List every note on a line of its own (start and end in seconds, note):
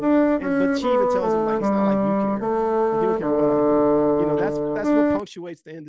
0.00 0.40 D4
0.40 0.80 C#4
0.81 1.20 B3
1.20 1.60 A3
1.60 2.40 G3
2.40 3.20 A3
3.20 4.80 D3
4.82 5.20 D4